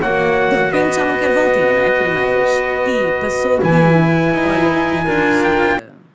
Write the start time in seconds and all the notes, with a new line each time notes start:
0.00 A#3 F#4 C#5 F#5
0.69 B3 B4 D#5
3.61 E3 E4 G#5
4.34 D#4
5.04 D4 F4 A#4
5.43 G5